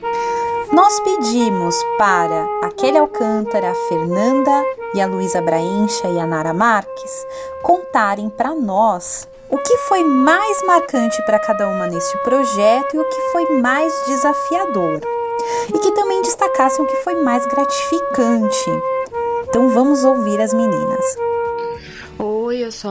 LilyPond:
\new Staff \with { instrumentName = "saxophone" } { \time 4/4 \tempo 4 = 88 ais'4 gis'4 ais'4 gis'4 | g'8 gis'8 ais'4 c''4 ais'4~ | ais'2 c''2~ | c''2 cis''2 |
dis''4. cis''4. c''4 | cis''2 ais'4 gis'8 ais'8 | c''4 cis''2 c''4 | ais'8 c''8 cis''4 c''4 ais'4 | }